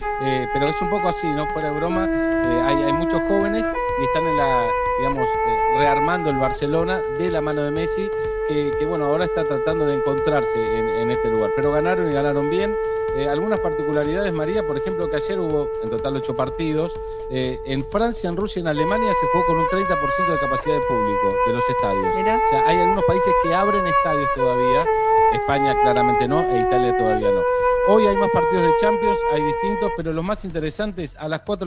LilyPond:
\new Staff \with { instrumentName = "flute" } { \time 4/4 \tempo 4 = 64 gis'2 e'2 | b'4. a'4 gis'8 a'4~ | a'1~ | a'1~ |
a'1 | b'4 cis''4 b'4. a'8~ | a'8 b'8 cis''4 b'8 a'8 gis'4 | fis'4 b'4 ais'2 | }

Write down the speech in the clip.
Eh, pero es un poco así, ¿no? Fuera de broma, eh, hay, hay, muchos jóvenes y están en la, digamos, eh, rearmando el Barcelona de la mano de Messi, que, que bueno, ahora está tratando de encontrarse en, en, este lugar. Pero ganaron y ganaron bien. Eh, algunas particularidades, María, por ejemplo, que ayer hubo en total ocho partidos. Eh, en Francia, en Rusia, en Alemania se jugó con un 30% de capacidad de público de los estadios. O sea, hay algunos países que abren estadios todavía. España claramente no e Italia todavía no. Hoy hay más partidos de Champions, hay distintos, pero los más interesantes a las 4